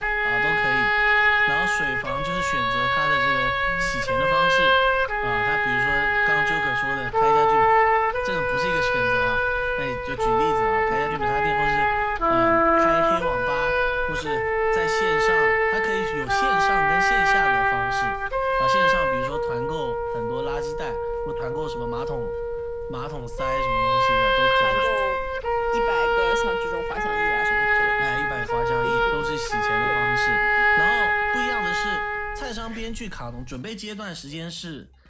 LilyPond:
\new Staff \with { instrumentName = "oboe" } { \time 4/4 \tempo 4 = 59 gis'2 cis''2 | c''4 gis'2 a'4 | b'2 a'4 gis'4 | e'4 b'4 a'2 |
g'2 c''4 ais'4~ | ais'2. c''4~ | c''4 ais'4. gis'4. | ais'4 gis'2. | }